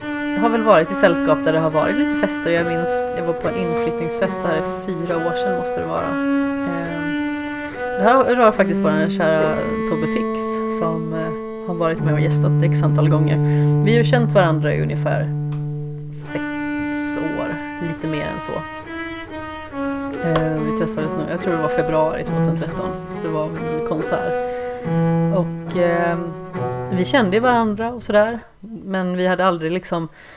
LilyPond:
\new Staff \with { instrumentName = "double bass" } { \time 4/4 \tempo 4 = 70 d'4 cis'4 d'4 b4 | ais4 fis4 b4 cis'4 | d'4 b4 g4 a4~ | a2 d2~ |
d2. d'4~ | d'4 dis'4 e'8 dis'8 cis'8 b8 | a8 fis8 b4 e8 fis8 gis8 ais8 | b4 e4 fis4 b,4 | }